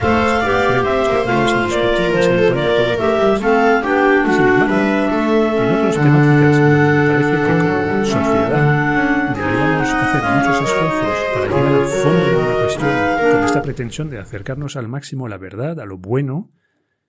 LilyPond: <<
  \new Staff \with { instrumentName = "clarinet" } { \time 4/4 \tempo 4 = 141 f''2 e''4 f''4 | d''4 c''4 d''4 e''4 | f''4 g''4 fis''4 e''4~ | e''2 fis''2~ |
fis''2. e''4 | fis''2 gis''4 fis''4 | f''4 dis''2 cis''4~ | cis''4 dis''4 f''2 | }
  \new Staff \with { instrumentName = "viola" } { \time 4/4 c''4 d''4 c''2~ | c''8 ais'4 a'8 ais'2 | a'4 g'4 fis'4 b'4 | a'1~ |
a'1~ | a'2 gis'4~ gis'16 dis''8.~ | dis''8 cis''4. c''4 gis'4 | ais'2 b'4 ais'8 gis'8 | }
  \new Staff \with { instrumentName = "clarinet" } { \time 4/4 a'4 g'2 f'4~ | f'2. g'4 | c'4 d'2.~ | d'4 cis'4 d'2~ |
d'2. cis'4 | d'2 dis'2 | gis8 gis'8 ais'8 dis'8 gis'8 fis'8 f'4 | fis'2 dis'4 d'4 | }
  \new Staff \with { instrumentName = "double bass" } { \time 4/4 a4 b4 c'8 ais8 a4 | ais4 f4 ais4 a8 g8 | a4 b4 a4 g4 | a2 d2~ |
d4. e8 fis8 g8 a4 | d4 cis'4 c'2 | cis'4 fis4 gis4 cis4 | fis8 f8 dis4 gis4 ais4 | }
>>